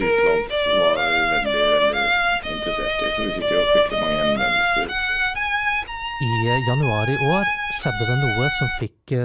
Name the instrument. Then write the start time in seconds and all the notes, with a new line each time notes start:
violin
0.00 A#4
0.50 D5
0.95 F5
1.44 D5
1.93 F5
2.43 D#5
3.40 D5
3.90 D#5
4.37 F5
4.88 F#5
5.35 G#5
5.87 A#5
6.82 G#5
7.82 F#5